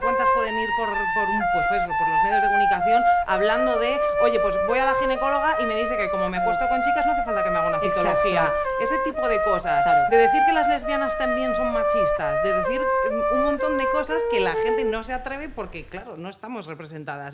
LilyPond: \new Staff \with { instrumentName = "flute" } { \time 4/4 \tempo 4 = 128 c''4 ais''4 a''4 f''4 | a''4 g''4 f''4 dis''4 | d''2 c''4 dis''4~ | dis''4 d''8 f''2 dis''8~ |
dis''8 d''2 c''4 dis''8~ | dis''8 f''4 g''4 f''8 dis''4~ | dis''4 d''4 dis''4 c''4 | d''4 c''4 ais'4 a'4 | }